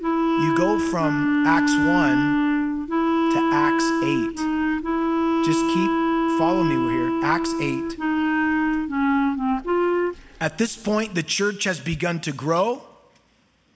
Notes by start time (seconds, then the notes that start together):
0.00 E4
0.99 D4
2.88 E4
4.33 D#4
4.82 E4
7.97 D#4
8.87 C#4
9.35 C4
9.65 F4